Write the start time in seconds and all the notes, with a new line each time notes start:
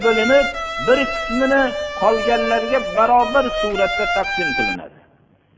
0.00 F5
0.53 E5
1.56 D5
3.19 D#5
3.74 F5
4.23 G5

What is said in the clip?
bo'linib bir qismini qolganlarga barobar suratda taqsim qilinadi.